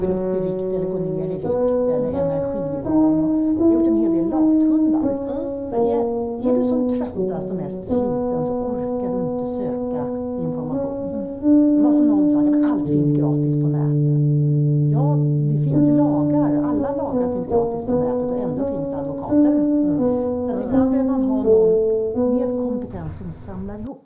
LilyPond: \new Staff \with { instrumentName = "tuba" } { \time 4/4 \tempo 4 = 84 fis2 b4 cis'4 | dis'4 e'4 dis'4 cis'4 | ais4 b4 fis4 b4~ | b2. cis'4 |
d'2 d2~ | d2 d'4. cis'8 | b8 ais8 b4 cis'4 d'4 | b4 c'4 a4 b4 | }